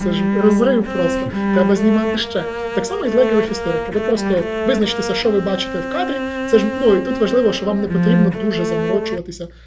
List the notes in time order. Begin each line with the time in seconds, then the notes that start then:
0.00 G3
0.86 C4
1.33 G3
1.75 A3
2.19 A#3
3.05 A3
3.48 A#3
3.94 A3
4.15 G3
4.39 A3
4.82 A#3
5.24 C4
7.88 F3
8.33 A3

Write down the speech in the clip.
Це ж розрив просто. Треба знімати ще. Так само і з Легіо історики. Ви просто визначтеся, що ви бачите в кадрі. Це ж ну і тут важливо, що вам не потрібно дуже заморочуватися